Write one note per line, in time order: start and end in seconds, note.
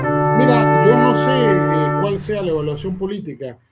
0.00 2.08 D3
0.00 2.07 D4
0.00 2.07 F#4
0.00 2.09 A4